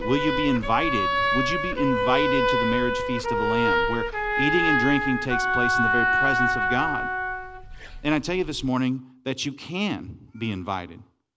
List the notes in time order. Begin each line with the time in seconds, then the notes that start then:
0.00 B4
0.62 C#5
1.75 B4
3.24 A#4
4.12 G#4
5.28 F#4